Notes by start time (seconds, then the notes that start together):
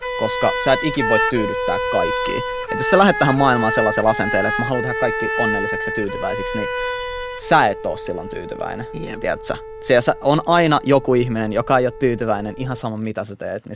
0.01 B4
0.98 A4
1.33 B4
2.67 A4
3.05 G#4
3.36 A4
4.05 G#4
4.72 A4
6.07 B4
7.42 A4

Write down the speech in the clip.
koska sä et ikin voi tyydyttää kaikkia. Et jos sä lähdet tähän maailmaan sellaisella asenteella, että mä haluan tehdä kaikki onnelliseksi ja tyytyväisiksi, niin sä et ole silloin tyytyväinen, Jep. tiedätkö? Siellä on aina joku ihminen, joka ei ole tyytyväinen ihan sama mitä sä teet, niin